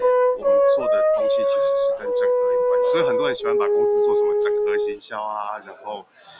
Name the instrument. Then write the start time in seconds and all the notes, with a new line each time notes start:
horn
0.00 B4
0.41 C#5
0.79 D#5
1.18 C#5
2.02 B4
3.40 G#4